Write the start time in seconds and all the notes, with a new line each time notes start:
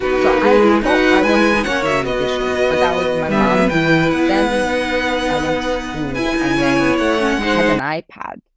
0.00 B3 D#4 F#4 B4
0.21 A#3
0.42 G#3 G#4
0.61 E4
0.82 D#4 F#4 B4 F#5
1.22 G#3 E4 G#5
1.55 D#4
1.63 A#3 C#4 C#5 F#5
1.82 F#4 E5
2.04 B3 B4 D#5
3.27 G3 B3 E5
3.48 F#3
3.69 E3 E4 G5
4.10 B3 F#5
4.50 D#4
6.14 E4 G#5
6.36 D#4
6.55 C#4 C#5
6.79 B3
6.97 A3 F#5
7.19 C#4
7.37 G#3 D#4 C5